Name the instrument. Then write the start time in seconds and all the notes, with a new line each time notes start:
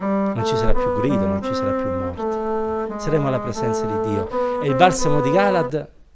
bassoon
0.00 G3
0.36 A3
0.73 B3
1.07 G3
1.40 C4
2.17 A3
2.88 G#3
3.54 A3
4.30 B3
4.66 C4
4.98 B3